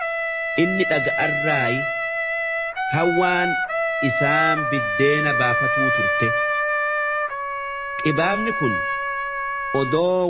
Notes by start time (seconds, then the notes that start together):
0.00 E5
2.76 F#5
3.68 E5
4.56 D5
7.29 C#5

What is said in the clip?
inni dhaga'arraayi hawwaan isaan biddeena baafatuu turte. Qibaabni kun odoo